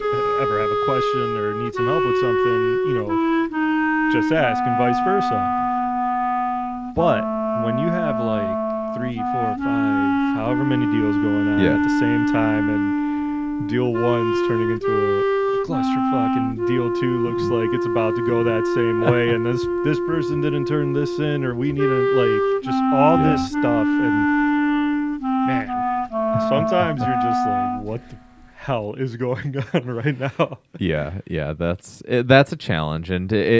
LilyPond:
\new Staff \with { instrumentName = "clarinet" } { \time 4/4 \tempo 4 = 69 gis'2 fis'4. e'8 | dis'4 b2. | a2~ a8 b8 cis'4 | d'1 |
f'4 g'4 c'4 f'4~ | f'1~ | f'4 g'4 c'4 d'4~ | d'4 c'8 b8 a4 b4 | }